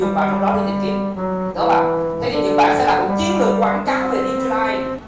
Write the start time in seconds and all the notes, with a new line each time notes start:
0.00 G3
1.15 F#3
1.54 E3
2.31 D3
3.07 G3
3.83 C4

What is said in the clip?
dùng vào trong đó để tìm kiếm. Đúng không ạ? Thế thì Nhật Bản sẽ là một chiến lược quảng cáo về Nutrilite